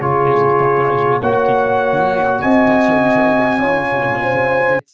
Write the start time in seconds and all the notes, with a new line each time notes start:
0.00 C#3 F4 G#4 C#5
1.20 A#3 F#4 C#5 F#5
2.41 C4 D#5 G#5
3.59 C#4 F4 C#5
4.22 C5